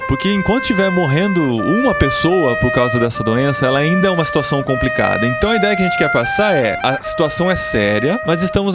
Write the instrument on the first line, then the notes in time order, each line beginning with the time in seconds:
trumpet
0.00 C5
1.57 D5
2.30 D#5
3.13 D5
4.66 D#5
5.45 F5
6.23 G5
6.62 F5
6.80 G5
7.03 D#5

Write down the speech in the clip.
Porque enquanto estiver morrendo uma pessoa por causa dessa doença, ela ainda é uma situação complicada. Então a ideia que a gente quer passar é: a situação é séria, mas estamos